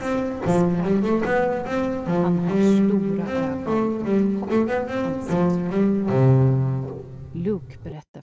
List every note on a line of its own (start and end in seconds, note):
0.00 0.41 C4
0.46 0.83 F3
0.83 1.02 G3
1.02 1.22 A3
1.25 1.65 B3
1.66 2.06 C4
2.06 2.47 F3
2.47 3.26 G3
3.26 3.65 C4
3.65 4.04 A3
4.04 4.45 G3
4.50 4.67 A3
4.67 4.87 B3
4.87 5.28 C4
5.29 5.69 F3
5.69 6.08 G3
6.08 6.90 C3